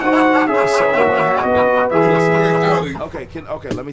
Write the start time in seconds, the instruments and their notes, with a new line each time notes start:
0.00 tuba D#4, trombone F#4, horn C5, trumpet F#5
0.47 tuba C#4, trombone G#4, horn C#5, trumpet E5
0.94 tuba A#3, trombone F#4
1.42 tuba B3, horn B4, trumpet D#5
1.90 tuba E3, trombone G#4, trumpet E5